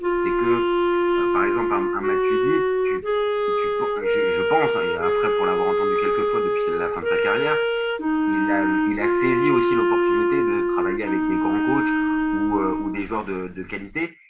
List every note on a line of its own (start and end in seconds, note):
0.00 2.00 F4
2.00 3.00 F#4
3.02 4.01 G#4
4.01 5.00 A#4
5.00 7.00 G#4
7.01 8.00 A#4
8.00 8.99 D#4
8.99 10.99 F4
11.02 13.02 D#4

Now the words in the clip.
c'est que, euh, par exemple, un, un Matuidi, tu, tu, je, je pense, et après pour l'avoir entendu quelques fois depuis la fin de sa carrière, il a, il a saisi aussi l'opportunité de travailler avec des grands coachs ou, euh, ou des joueurs de, de qualité,